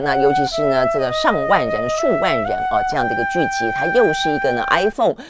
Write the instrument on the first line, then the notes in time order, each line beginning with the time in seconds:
flute
0.00 F#5
0.51 E5
0.99 D#5
1.96 E5
2.44 F#5
2.96 G5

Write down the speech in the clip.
那尤其是呢这个上万人、数万人啊这样的一个聚集，它又是一个呢 iPhone